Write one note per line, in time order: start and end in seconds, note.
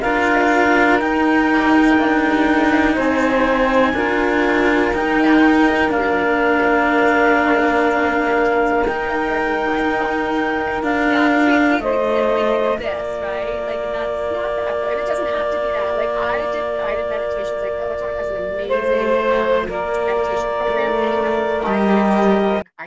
0.00 1.01 D4
0.00 0.98 F4
0.00 2.94 A#4
0.00 0.98 F5
0.98 3.93 D#4
0.98 1.98 D#4
0.98 2.96 G5
1.98 2.97 D4
2.94 3.93 C4
2.94 3.92 C5
2.94 4.94 G#5
3.93 4.91 D4
3.93 4.94 F4
3.93 11.80 A#4
4.92 5.91 D#4
4.92 5.87 D#4
4.92 5.91 G5
5.87 8.86 A#3
5.87 8.82 D4
5.87 8.85 F5
8.85 10.82 D#4
8.85 10.82 G5
10.82 11.79 D4
10.82 21.64 F4
10.82 11.80 F5
11.79 12.78 A3
11.79 12.78 C5
11.79 12.78 D#5
12.78 18.69 A#3
12.78 18.68 A#4
12.78 18.68 D5
18.68 19.67 A3
18.68 19.66 C5
18.68 19.67 C5
19.67 20.67 A#3
19.67 22.62 A#4
19.67 21.64 D5
20.68 21.66 A3
21.64 22.62 G3
21.64 22.62 G4
21.64 22.62 D#5